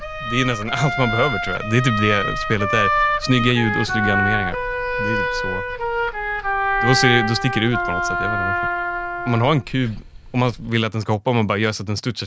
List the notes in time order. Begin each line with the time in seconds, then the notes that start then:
0.00 D#5
0.66 F5
1.60 D#5
2.58 D5
3.21 D#5
3.55 G#4
3.87 F#4
4.52 B4
5.79 A#4
6.12 G#4
6.43 G4
7.70 F4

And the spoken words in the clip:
det är nästan allt man behöver tror jag. Det är typ det spelet är. Snygga ljud och snygga animeringar. Det är typ så. Då, ser, då sticker det ut på något sätt, jag vet inte varför. Om man har en kub och man vill att den ska hoppa och man bara gör så att den studsar